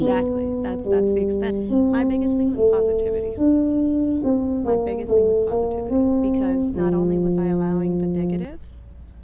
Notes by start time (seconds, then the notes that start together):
0.00 B3
0.85 G3
1.69 C4
2.56 A3
3.37 D4
4.24 C4
4.64 A#3
5.08 A3
5.50 A#3
5.89 C4
6.75 F3